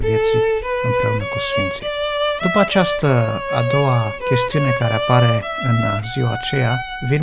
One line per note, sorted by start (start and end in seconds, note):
0.02 0.62 A4
0.62 1.19 B4
1.19 1.79 C#5
1.81 2.39 D5
2.39 2.69 E5
2.71 3.01 D5
3.03 4.20 C#5
4.20 4.50 B4
4.51 4.80 C#5
4.80 5.40 D5
5.42 6.02 E5
6.02 7.22 F#5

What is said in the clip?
vieții împreună cu Sfinții. După această a doua chestiune care apare în ziua aceea, vin